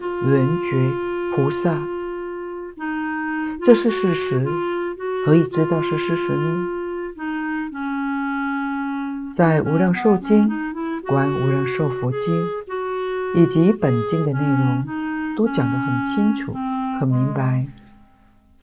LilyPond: \new Staff \with { instrumentName = "clarinet" } { \time 4/4 \tempo 4 = 109 f'1~ | f'4 dis'4. f'8 fis'4 | f'4 fis'4 f'2~ | f'4 dis'4 cis'2~ |
cis'4 dis'8 cis'8 b8 cis'8 dis'8 e'8 | fis'2 gis'4 fis'4~ | fis'4 gis'4 cis'4 dis'4 | cis'2 c'4 gis4 | }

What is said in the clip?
缘觉菩萨。这是事实，何以知道是事实呢？在《无量寿经》、《观无量寿佛经》以及本经的内容，都讲得很清楚、很明白。